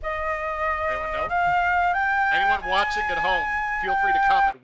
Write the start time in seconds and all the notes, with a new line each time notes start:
0.02 D#5
1.29 F5
1.93 G5
2.61 G#5
3.87 G5